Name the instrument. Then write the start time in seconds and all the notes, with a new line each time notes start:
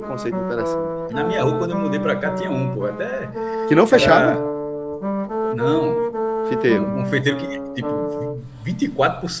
bassoon
0.00 G#3
0.31 F#3
0.55 E3
1.11 A3
1.70 G3
2.22 F#3
2.78 G#3
3.33 A3
3.89 D3
5.00 G3
5.27 A3
5.57 A#3
6.11 A3
6.67 G3
7.24 C#3
7.80 D3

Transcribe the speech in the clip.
conceito interessante. Na minha rua, quando eu mudei para cá, tinha um, pô, até. Que não fechava? Era... Não, Fiteiro. Um feiteiro que, tipo, 24 por,